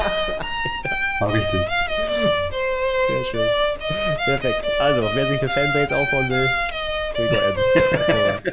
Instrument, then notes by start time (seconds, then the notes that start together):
violin
0.00 D#5
0.42 A#5
0.83 G5
1.28 D#5
1.68 F5
1.87 D#5
2.08 D5
2.51 C5
3.33 D5
3.80 D#5
4.18 F5
4.41 D#5
4.62 D5
5.01 D#5
5.46 F5
5.88 G5
6.29 F5
6.71 D#5
7.14 D5
7.55 C5
7.96 D5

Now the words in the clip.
mache ich das. Sehr schön. Perfekt. Also, wer sich eine Fanbase aufbauen will, Gregor N.